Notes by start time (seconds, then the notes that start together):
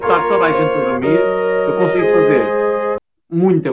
0.00 A#3 F4 A#4 C#5
0.51 C5
1.01 F#3 A#4 C#5 D#5
1.98 G#3 G#4 C5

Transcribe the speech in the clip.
está toda a gente a dormir, eu consigo fazer muita